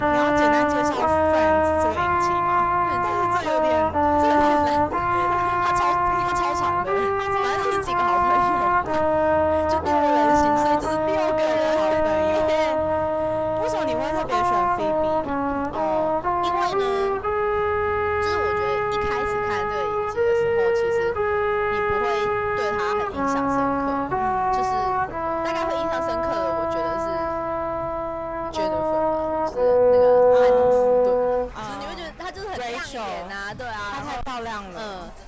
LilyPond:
\new Staff \with { instrumentName = "trombone" } { \time 4/4 \tempo 4 = 61 d'4 dis'4 f'4. dis'8 | d'4 f'2 g'4 | f'4 dis'4 d'4 dis'4~ | dis'2~ dis'8 f'8 dis'8 cis'8 |
dis'8 f'8 g'8 gis'2~ gis'8~ | gis'8 ais'4 gis'2 cis'8~ | cis'8 fis'4 e'2~ e'8~ | e'4 dis'4 b2 | }